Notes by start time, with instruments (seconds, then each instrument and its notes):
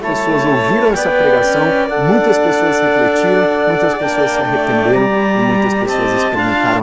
0.00 cello A3, trombone E4, violin C#5, clarinet A5
0.92 cello B3, trombone B4, violin D5, clarinet G5
1.43 cello C#4
1.89 cello D4, trombone A4, clarinet F#5
4.00 cello A#3, trombone D4, clarinet G5
4.45 cello A3
4.93 cello G3, trombone G4, clarinet A#5
5.86 cello C4, violin D#5, clarinet A5
6.34 cello D4, trombone F4, violin F5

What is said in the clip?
pessoas ouviram essa pregação, muitas pessoas refletiram, muitas pessoas se arrependeram e muitas pessoas experimentaram